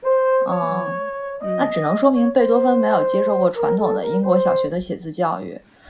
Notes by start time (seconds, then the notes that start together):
0.02 C5
0.48 C#5
1.40 D#5
2.13 C#5
2.37 C5
3.55 A#4
3.78 A4
4.02 A#4
4.23 C5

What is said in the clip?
嗯，那只能说明贝多芬没有接受过传统的英国小学的写字教育，